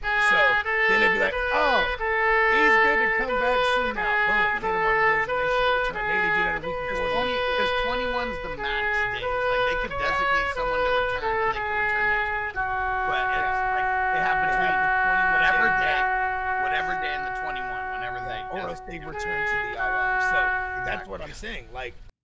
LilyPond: \new Staff \with { instrumentName = "oboe" } { \time 4/4 \tempo 4 = 91 gis'4 a'4 b'4 a'4~ | a'4 b'4 gis'4 a'4 | b'4 gis'4 b'2~ | b'4 gis'4 b'4 cis''4 |
b'4 a'8 gis'4. fis'4~ | fis'1~ | fis'1~ | fis'4 gis'4 fis'2 | }